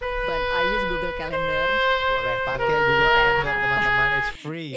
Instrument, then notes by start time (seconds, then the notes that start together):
oboe
0.01 B4
1.31 C5
2.58 A#4
3.44 G#4